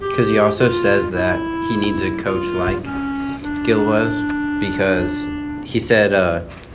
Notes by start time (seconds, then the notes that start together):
0.01 G4
0.57 F4
1.12 E4
2.24 F4
2.83 C#4
3.41 D4